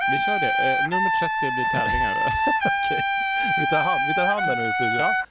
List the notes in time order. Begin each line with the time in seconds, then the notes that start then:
0.00 G5
0.91 A5
2.60 G5
4.37 F#5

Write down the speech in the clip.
Vi kör det. Eh, nummer 30 blir tävlingar. Okej. Vi tar hand, vi tar hand där nu i studion. ja.